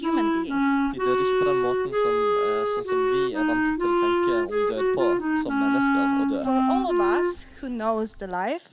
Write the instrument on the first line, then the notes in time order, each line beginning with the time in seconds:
clarinet
0.00 E4
0.46 C#4
0.96 F#4
1.89 G#4
2.84 F#4
3.31 D#4
3.77 F4
4.48 G#4
4.75 F#4
4.96 F4
5.19 D#4
5.45 C#4
6.40 C4
6.85 F4